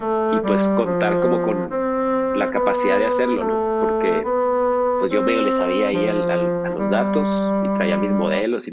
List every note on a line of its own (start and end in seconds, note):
0.00 0.42 A3
0.42 0.83 G3
0.83 1.67 F3
1.69 2.53 C4
2.53 3.37 B3
3.38 4.23 A3
4.23 5.07 B3
5.10 5.92 C4
5.92 6.76 F3
6.77 8.43 G3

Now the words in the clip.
y pues contar como con la capacidad de hacerlo, ¿no? Porque pues yo medio le sabía ahí al, a los datos y traía mis modelos y